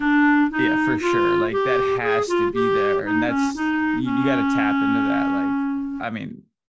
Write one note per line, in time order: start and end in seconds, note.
0.00 0.50 D4
0.50 1.00 D#4
1.00 1.50 F4
1.50 2.01 G4
2.01 2.26 G#4
2.27 2.52 F4
2.52 3.03 G4
3.03 3.27 D#4
3.27 3.52 C#4
3.54 4.02 D#4
4.02 6.04 C#4